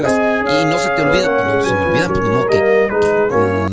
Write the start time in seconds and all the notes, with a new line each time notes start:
0.00 C4 G#4 D#5 G#5
0.40 C#4 C#5 F5
1.04 B3
1.23 A#3 C#4 F#5
1.47 G#3
1.63 F#3 B4 G#5
1.85 F3
2.06 F#3 A#4 C#5
2.48 G3 A#3 D#5
2.89 G#3 D#4 G#4 B4
3.29 A#3 C#4 F#4 C#5
3.52 E4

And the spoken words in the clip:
las, y no se te olvidan, pues no, se me olvidan, pues ni modo que pues, mm,